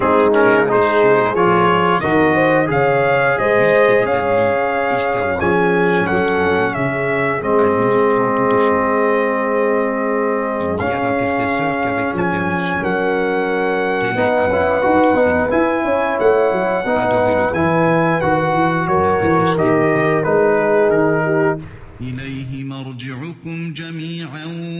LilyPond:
<<
  \new Staff \with { instrumentName = "trumpet" } { \time 4/4 \tempo 4 = 89 gis'8 ais'8 c''4 cis''4 dis''4 | f''4 dis''4 f''2 | gis''4 fis''4 e''4 dis''4~ | dis''1 |
f''2 gis''4 fis''4~ | fis''2. gis''4 | fis''2 gis''4 fis''4 | cis''4 dis''4 b'4 ais'4 | }
  \new Staff \with { instrumentName = "horn" } { \time 4/4 dis'4 gis'2 ais'8 c''8 | cis''4 c''4 cis''2 | gis'4 a'4 gis'2~ | gis'1~ |
gis'2. ais'4~ | ais'4 b'2~ b'8 cis''8~ | cis''4 b'2. | ais'2~ ais'8 gis'4 g'8 | }
  \new Staff \with { instrumentName = "trombone" } { \time 4/4 c'8 cis'8 dis'4 f'4 fis'4 | gis'1 | cis'2. c'4~ | c'1 |
cis'1~ | cis'4 dis'8 e'8 fis'8 dis'8 e'4~ | e'4 dis'4 e'4 fis'4~ | fis'4 g'4 dis'2 | }
  \new Staff \with { instrumentName = "tuba" } { \time 4/4 gis2 f4 dis4 | cis4 gis4 cis'2 | f4 fis4 cis4 gis4~ | gis1 |
cis'2 f4 fis4~ | fis4 b8 cis'8 dis'8 b8 e'8 cis'8 | a8 fis8 b4 e4 dis8 e8 | fis8 e8 dis4 gis4 dis4 | }
>>